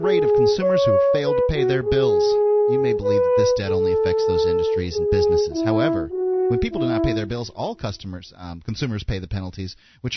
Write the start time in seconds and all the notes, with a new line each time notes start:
0.00 G#4
0.58 C#5
1.23 B4
1.55 F#4
1.82 G#4
3.01 B4
3.65 A4
4.91 G#4
5.50 E4
6.10 F#4
6.70 E4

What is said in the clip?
rate of consumers who have failed to pay their bills. You may believe that this debt only affects those industries and businesses. However, when people do not pay their bills, all customers, um, consumers pay the penalties, which